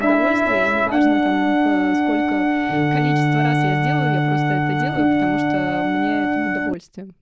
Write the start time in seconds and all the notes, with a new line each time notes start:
0.00 D4 E4 A4 E5
0.45 C#4
0.90 D4 F#5
2.69 D3
4.95 D4